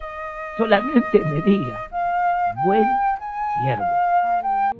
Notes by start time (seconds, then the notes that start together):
0.00 D#5
1.91 F5
2.55 G5
3.18 G#5
3.79 F5
4.42 G5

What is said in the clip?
solamente me diga, buen siervo, Aleluya.